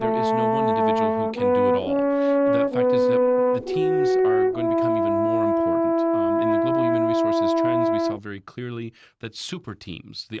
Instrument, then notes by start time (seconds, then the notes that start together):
horn
0.00 A3
1.35 B3
1.84 C#4
2.71 B3
3.65 F#4
4.53 E4